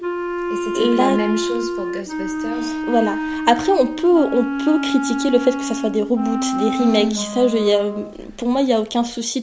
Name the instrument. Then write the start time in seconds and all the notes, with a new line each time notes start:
clarinet
0.00 F4
2.06 D#4
4.10 C#4
6.12 C4
7.12 G#3